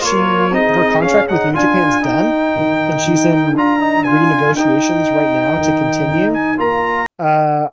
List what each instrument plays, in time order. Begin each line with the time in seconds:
0.00 tuba A#3, trombone F4, horn A#4, trumpet C#5
0.51 tuba C4, trombone D#4, horn G#4, trumpet D#5
1.01 trombone C#4, tuba C#4, trumpet F5
1.28 trombone D#4, trumpet F#5
1.53 tuba D4, trombone F4, horn A#4, trumpet G#5
2.02 trombone D#4, tuba D#4, trumpet G5
2.56 tuba D#3
3.05 tuba D#4
3.55 tuba D4, trombone F4, trumpet A#5
3.79 trombone D#4
4.04 trombone F4, trumpet G#5
4.55 tuba D#4, trombone D#4, trumpet G5
5.57 tuba D#3
6.09 tuba D#4
6.33 trumpet G#5
6.57 tuba A#3, trombone F4, trumpet A#5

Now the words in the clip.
she her contract with New Japan's done, and she's in renegotiations right now to continue. Uh,